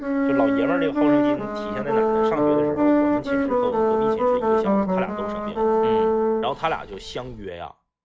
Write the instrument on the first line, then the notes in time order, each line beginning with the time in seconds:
bassoon
0.00 C#4
0.93 D4
1.37 G#3
1.87 A3
2.32 D3
2.74 D4
3.24 C#4
3.47 B3
3.71 A3
4.16 B3
4.40 A3
4.63 G3
4.86 F#3
5.06 G#3
5.54 A3